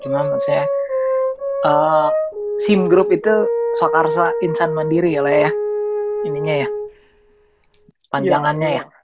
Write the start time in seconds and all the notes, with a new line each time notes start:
0.00 C#5
0.88 C5
1.38 C#5
1.84 D#5
2.32 G#4
3.22 A#4
5.06 G#4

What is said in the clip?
Cuma maksudnya eh SIM Group itu Swakarsa Insan Mandiri ya lah ya. Ininya ya. Panjangannya Iya, ya.